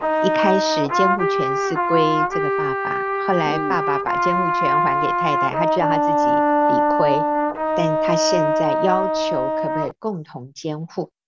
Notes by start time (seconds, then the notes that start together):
0.01 D#4
0.89 F4
1.18 G4
1.75 F4
2.30 G4
4.06 F4
5.52 D#4
5.80 D4
7.55 D#4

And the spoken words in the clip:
一开始监护权是归这个爸爸，后来爸爸把监护权还给太太，他知道他自己理亏，但他现在要求可不可以共同监护？